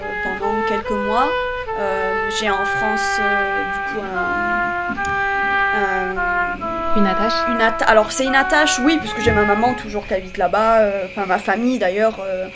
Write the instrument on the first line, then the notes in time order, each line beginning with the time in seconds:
oboe
0.00 G#4
0.41 A4
0.84 B4
1.66 A4
2.45 G4
4.12 F4
4.95 G4
6.14 F4
6.59 E4
8.23 F#4
9.05 G#4